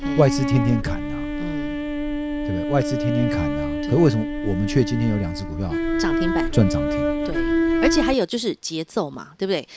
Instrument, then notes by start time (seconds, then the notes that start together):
viola
0.00 C#4
0.84 D4
5.70 E4
6.51 D4
7.33 E4